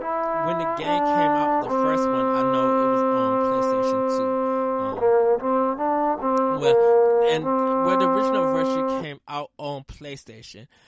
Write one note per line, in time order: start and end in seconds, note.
0.00 0.82 E4
0.83 1.65 D4
1.67 4.96 C4
4.98 5.39 A#3
5.39 5.76 C4
5.76 6.18 D4
6.21 6.60 C4
6.60 7.41 A#3
7.41 9.04 C4